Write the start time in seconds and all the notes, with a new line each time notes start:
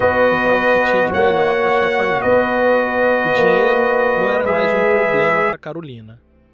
0.00 B3 F#4 B4 D#5
1.10 A#3 C#5 F#5
2.21 B3 B4 D#5
3.35 A#3
4.43 G#3 G#4 E5